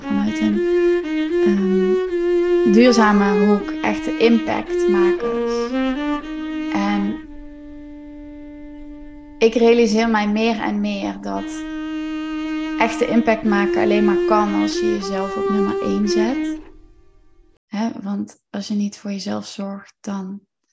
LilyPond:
\new Staff \with { instrumentName = "viola" } { \time 4/4 \tempo 4 = 116 cis'8 dis'8 f'4 dis'8 f'8 fis'4 | f'4. g'8 gis'4 dis'4~ | dis'4 f'4 ais4 c'8 d'8 | dis'2 d'2~ |
d'1~ | d'2 dis'2~ | dis'2 f'2 | dis'8 f'8 g'2 f'8 dis'8 | }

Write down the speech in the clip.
Vanuit een ehm, duurzame hoek. Echte impactmakers. En ik realiseer mij meer en meer dat echte impact maken alleen maar kan als je jezelf op nummer 1 zet. Want als je niet voor jezelf zorgt, dan